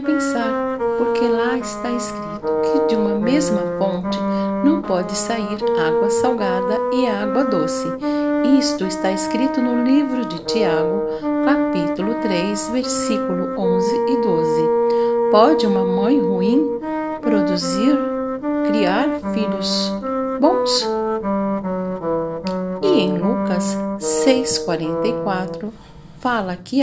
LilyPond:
\new Staff \with { instrumentName = "bassoon" } { \time 4/4 \tempo 4 = 75 cis'8 c'8 ais4 gis4 dis4 | f4 g4 gis4 ais4 | b4 c'4 d'4 dis'4~ | dis'4 dis4 d'4 dis'4 |
c'4 ais2.~ | ais4 dis'8 d'8 c'4 d'4 | g4 c'8 b8 a8 g8 fis8 e8 | fis8 d8 g4 dis4 e4 | }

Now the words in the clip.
pensar, porque lá está escrito que de uma mesma fonte não pode sair água salgada e água doce. Isto está escrito no livro de Tiago, capítulo 3, versículo 11 e 12. Pode uma mãe ruim produzir, criar filhos bons? E em Lucas 6,44 fala que